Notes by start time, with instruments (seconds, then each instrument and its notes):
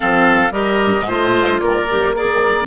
0.00 bassoon F3, clarinet C4, oboe A4, flute F5
0.50 bassoon G3, clarinet G4, oboe A#4, flute D#5
1.07 bassoon A3, clarinet F4, oboe C5
1.59 bassoon A#3, oboe A#4, flute D5
1.89 clarinet G4
2.14 clarinet G#4, flute A#4, oboe D5